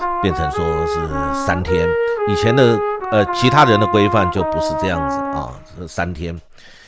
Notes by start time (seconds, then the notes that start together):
0.00 F4
0.28 F#4
0.53 G#4
1.08 C#4
1.67 A#4
2.17 G#4
3.00 F#4
3.27 F4
4.38 D#4
4.91 C#4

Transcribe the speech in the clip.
变成说是三天。以前的呃其他人的规范就不是这样子啊，是三天。